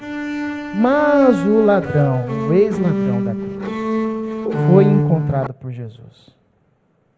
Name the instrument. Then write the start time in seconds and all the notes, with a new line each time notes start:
double bass
0.00 D4
0.92 C#4
1.84 B3
2.27 A3
2.73 G3
3.65 A3
4.52 D3